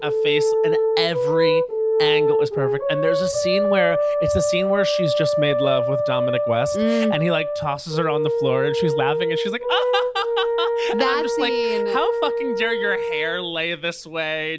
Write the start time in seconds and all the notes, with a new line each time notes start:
0.00 A4
1.11 B4
1.69 A4
2.51 G#4
2.79 C#5
3.33 D5
7.90 A#4
9.60 B4
10.15 A#4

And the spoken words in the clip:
a, a face and every angle is perfect? And there's a scene where it's the scene where she's just made love with Dominic West Mm. and he like tosses her on the floor and she's laughing and she's like, And That I'm just scene. like, how fucking dare your hair lay this way?